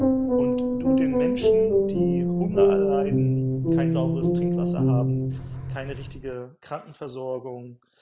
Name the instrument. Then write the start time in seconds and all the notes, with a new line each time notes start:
tuba
0.00 C4
0.28 B3
0.84 C4
1.12 B3
1.41 A3
1.69 G3
1.94 F3
2.55 G3
3.10 C3
3.64 E3
4.21 F3
4.77 C3